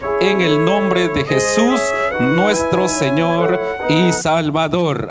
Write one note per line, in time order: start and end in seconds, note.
0.00 0.41 C#4
0.00 1.28 E4
0.00 0.41 G#4
0.00 1.26 C#5
0.41 1.27 A3
0.41 1.26 C#5
1.26 1.69 G#3
1.26 2.12 G#4
1.26 1.69 C5
1.26 1.68 D#5
1.69 2.12 C#4
1.69 2.09 C#5
1.69 2.11 E5
2.09 2.53 D#4
2.09 2.51 F#4
2.09 2.93 B4
2.09 2.53 F#5
2.51 3.78 E4
2.51 2.74 E4
2.51 3.37 G#5
2.76 2.96 D#4
2.93 3.16 C#4
2.93 3.77 C#5
3.16 3.36 B3
3.36 3.78 A3
3.36 4.21 F#5
3.79 4.21 B3
3.79 4.21 D#4
3.79 4.00 B4
4.00 4.21 A4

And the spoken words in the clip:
en el nombre de Jesús, nuestro Señor y Salvador.